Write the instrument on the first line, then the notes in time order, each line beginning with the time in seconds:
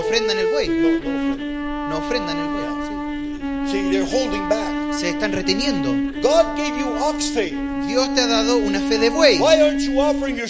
viola
0.00 A4
0.66 E4
1.03 C#4
1.38 D4
3.39 C#4
4.10 D4
5.42 C#4
6.14 D4
7.50 C#4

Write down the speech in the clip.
ofrendan el buey, No, no offending. no ofrendan el buey. Yeah. sí. See, they're holding back. Se están reteniendo. God gave you ox faith. Dios te ha dado una fe de buey. Why aren't you offering your